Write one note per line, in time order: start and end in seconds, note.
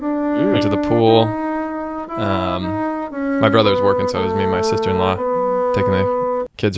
0.00 1.03 D4
1.04 2.07 D#4
2.07 2.59 E4
2.61 3.11 D#4
3.11 3.61 C#4
3.61 4.12 B3
4.13 5.15 A3
5.15 6.44 B3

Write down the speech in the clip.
Mm. Went to the pool. Um, my brother was working, so it was me and my sister in law taking the kids